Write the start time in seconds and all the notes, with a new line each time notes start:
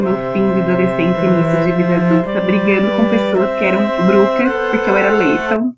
0.00 C3 G4 C5 E5
1.15 E3
1.68 F3
2.24 G3 D5
2.83 B4
3.35 C4 C5 E5
4.44 B3 A4 F#5
5.01 A3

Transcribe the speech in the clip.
meu fim de adolescência e início de vida adulta brigando com pessoas que eram brucas, porque eu era Leighton.